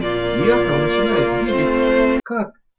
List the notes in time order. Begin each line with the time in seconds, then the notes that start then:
0.00 A#2 A#3 F4 D5
0.78 A#3
1.45 A3 C4 C5